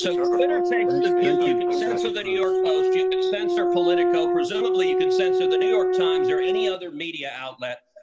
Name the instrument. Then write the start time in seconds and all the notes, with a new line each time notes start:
horn
0.00 F4
2.24 F#4
3.37 F4
4.50 F#4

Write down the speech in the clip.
So the Twitter takes the view you can censor the New York Post, you can censor Politico, presumably you can censor the New York Times or any other media outlet.